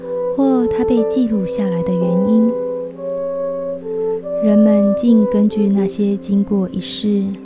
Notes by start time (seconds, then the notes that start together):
0.00 B4
0.38 A4
1.30 B4
2.95 C#5
3.81 A4
4.22 D5
5.06 B4
5.48 A4
5.73 G4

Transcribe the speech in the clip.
或它被记录下来的原因。人们竟根据那些经过一世